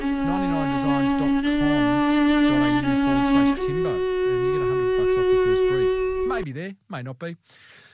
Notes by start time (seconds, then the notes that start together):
0.00 C#4
1.43 D4
2.83 C#4
3.57 F#4